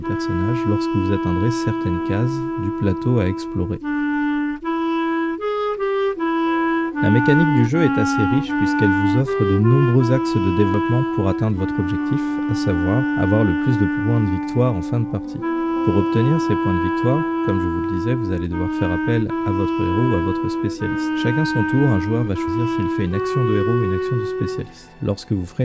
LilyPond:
\new Staff \with { instrumentName = "clarinet" } { \time 4/4 \tempo 4 = 78 e'1~ | e'4 d'4 e'4 gis'8 g'8 | e'4 d'4 cis'4 d'4 | g'8 f'8 e'2 d'4~ |
d'1 | e'1 | dis'4 e'2 dis'4~ | dis'4 e'4 fis'2 | }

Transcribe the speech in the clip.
personnage lorsque vous atteindrez certaines cases du plateau à explorer. La mécanique du jeu est assez riche puisqu'elle vous offre de nombreux axes de développement pour atteindre votre objectif, à savoir avoir le plus de points de victoire en fin de partie. Pour obtenir ces points de victoire, comme je vous le disais, vous allez devoir faire appel à votre héros ou à votre spécialiste. Chacun son tour, un joueur va choisir s'il fait une action de héros ou une action de spécialiste. Lorsque vous ferez